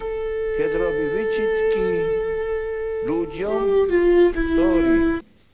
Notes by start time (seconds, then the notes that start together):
0.00 A4
3.48 G4
3.89 F4
4.34 E4